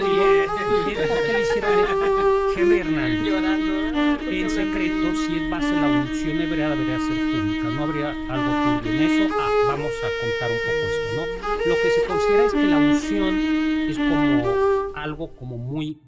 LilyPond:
\new Staff \with { instrumentName = "viola" } { \time 4/4 \tempo 4 = 129 g'4 gis'4 ais'4. gis'8 | g'4. f'8 dis'2~ | dis'8 d'8 dis'2. | d'4 dis'2.~ |
dis'2 d'4 dis'4 | gis'4 ais'2.~ | ais'8 gis'8 ais'4 gis'4 d'4 | dis'2 d'4 g'4 | }